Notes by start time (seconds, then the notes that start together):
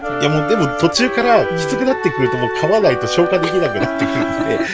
0.00 D4 A4 D5 F5
0.94 E4 G4 C#5 G5
1.41 B4
1.85 F#4 A4 A5
2.81 B3 D5 G5
3.73 C#4 E4 E5